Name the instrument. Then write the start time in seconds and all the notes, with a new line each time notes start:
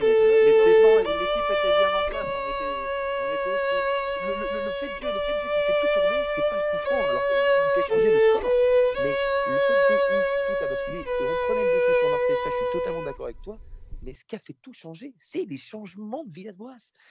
violin
0.00 A4
1.04 D5
2.11 C#5
5.01 D5
6.85 C#5
7.88 A4
8.42 B4
8.94 C#5
11.05 B4